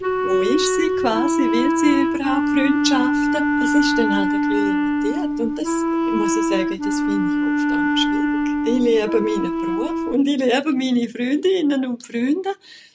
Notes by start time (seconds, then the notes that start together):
0.00 F#4
1.11 E4
2.20 D4
5.62 E4
6.77 D4
9.03 E4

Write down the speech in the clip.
wo ist sie quasi, will sie überhaupt Freundschaften? Es ist dann halt ein bisschen limitiert und das muss ich sagen, das finde ich oft auch noch schwierig. Ich liebe meinen Beruf und ich liebe meine Freundinnen und Freunde,